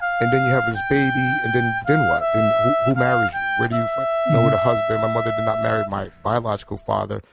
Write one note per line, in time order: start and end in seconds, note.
0.00 0.73 F5
0.74 1.83 G5
1.84 2.20 F5
2.20 2.93 E5
2.94 3.31 F5
3.32 3.68 G5
3.70 5.90 E5